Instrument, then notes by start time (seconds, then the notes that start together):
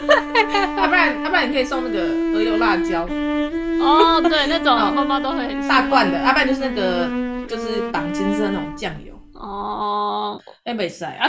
viola
0.00 D4
1.72 E4
3.08 D4
3.50 E4
4.43 D4
5.28 C#4
6.59 B3
7.50 A#3
7.94 D4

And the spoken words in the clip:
要 不然要不然你可以送那个鹅油辣椒。哦，对，那种妈妈都会很喜欢大罐的，要不然就是那个就是绑金色那种酱油。哦，哎，没事啊。